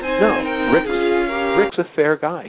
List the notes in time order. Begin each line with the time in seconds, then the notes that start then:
0.00 C4 D#4 C5 G#5
0.43 A#4 G5
0.84 C#4 F4 G#4 F5
1.27 G4 A#4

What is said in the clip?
no, Rick's Rick's a fair guy.